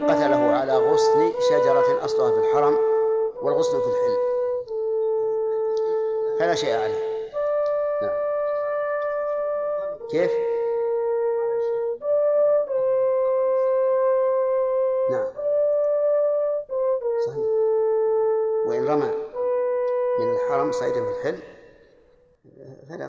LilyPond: \new Staff \with { instrumentName = "horn" } { \time 4/4 \tempo 4 = 90 d'4 a'4 b'4 a'4~ | a'4 b'2 a'4~ | a'2. d''4~ | d''2. ais'4~ |
ais'2 d''4 c''4~ | c''2. d''4~ | d''4 c''8 ais'8 a'2~ | a'4 b'2. | }